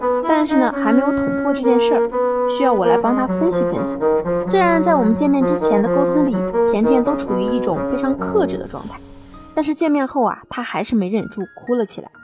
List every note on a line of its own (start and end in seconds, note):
0.00 0.22 B3
0.22 0.45 E4
0.49 0.70 D#4
0.70 1.62 C#4
1.62 2.09 A#3
2.11 2.81 B3
2.83 3.02 A#3
3.02 3.25 G#3
3.27 3.50 F#3
3.50 3.74 F3
3.74 3.97 C#3
3.99 4.23 D#3
4.24 4.44 F3
4.44 5.38 F#3
5.39 5.59 F3
5.59 5.83 D#3
5.84 6.30 F3
6.32 6.52 F#3
6.52 6.75 A#3
6.82 7.03 D#3
7.03 7.25 C#3
7.25 7.72 B2
7.73 8.17 C#3
8.17 8.64 F#2